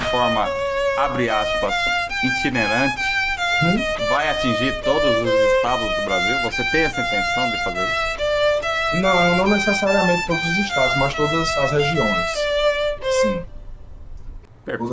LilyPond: \new Staff \with { instrumentName = "violin" } { \time 4/4 \tempo 4 = 143 dis''4 cis''2 dis''4 | f''4 g''4 gis''4 g''4 | f''4 dis''8 d''8 dis''4. d''8~ | d''8 c''4 dis''4 f''4 g''8~ |
g''8 f''2 e''4 d''8~ | d''8 e''4 f''4 g''4 a''8~ | a''8 g''4 f''4 e''4. | f''8 e''4 d''4. c''4 | }